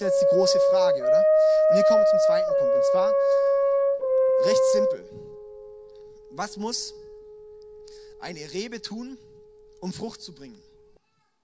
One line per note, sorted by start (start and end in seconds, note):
0.00 1.00 C#5
1.00 2.49 D#5
2.49 3.99 C#5
3.99 4.99 C5
4.99 10.97 G#4